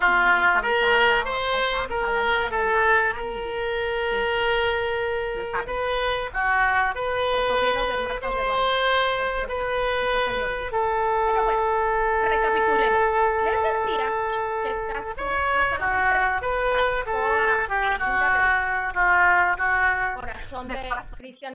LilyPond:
\new Staff \with { instrumentName = "oboe" } { \time 4/4 \tempo 4 = 95 f'4 ais'4 c''4 ais'4 | a'4 ais'2.~ | ais'4 b'4 fis'4 b'4~ | b'4 c''2 b'4~ |
b'4 a'2.~ | a'1 | cis''4 fis'4 b'4 a'4 | g'8 fis'4. f'4 fis'4 | }